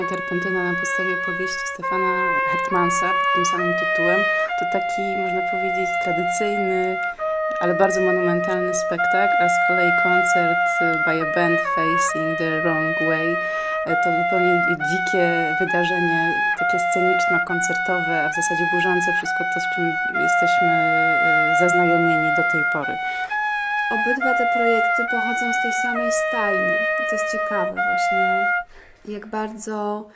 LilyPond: \new Staff \with { instrumentName = "trumpet" } { \time 4/4 \tempo 4 = 67 cis''2 c''4 cis''4 | dis''4 f''2. | dis''2 f''2~ | f''8 dis''8 cis''8 dis''2 f''8~ |
f''8 fis''4 gis''4 f''4 fis''8~ | fis''8 gis''4 fis''4 f''4.~ | f''4. fis''8 gis''4 f''4 | fis''4 dis''2 f''4 | }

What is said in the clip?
i Terpentyna na podstawie powieści Stefana Hertmansa pod tym samym tytułem. To taki, można powiedzieć, tradycyjny ale bardzo monumentalny spektakl, a z kolei koncert by a band facing the wrong way e, to zupełnie dzikie wydarzenie, takie sceniczno-koncertowe, a w zasadzie burzące wszystko to, z czym jesteśmy e, zaznajomieni do tej pory. Obydwa te projekty pochodzą z tej samej stajni. To jest ciekawe właśnie, jak bardzo